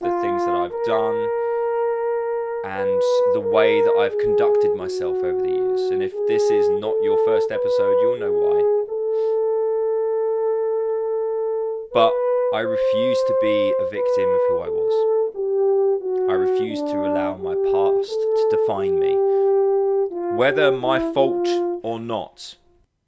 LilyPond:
\new Staff \with { instrumentName = "horn" } { \time 4/4 \tempo 4 = 88 f'4 ais'2. | b'4 ais'4 gis'4 fis'4~ | fis'4 gis'4 a'4 b'4 | gis'4 a'2.~ |
a'4. b'4 c''4.~ | c''8 b'4 a'4 g'4 fis'8~ | fis'8 d'4 g'4 a'4 g'8~ | g'4. f'8 g'8 e'8 f'4 | }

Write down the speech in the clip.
the things that I've done and the way that I've conducted myself over the years. And if this is not your first episode, you'll know why. But I refuse to be a victim of who I was. I refuse to allow my past to define me. Whether my fault or not,